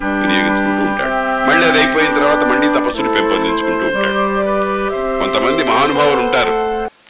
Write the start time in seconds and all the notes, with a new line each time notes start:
0.00 G3 D4 G4 B4
0.99 C4 E5
1.95 B3 D4 D5
2.92 A3 E4 A4 C5
3.47 C5
3.93 G3 G4 D5
4.45 B4
4.89 C4 C5 E5
5.89 B3 A4 F#5
6.42 A3